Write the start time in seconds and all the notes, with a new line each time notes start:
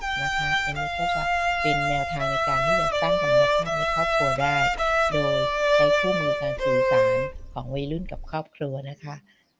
0.00 G5
0.75 F5
2.19 E5
2.91 D5
3.65 E5
4.39 F5
4.78 E5
5.11 D5
6.59 C5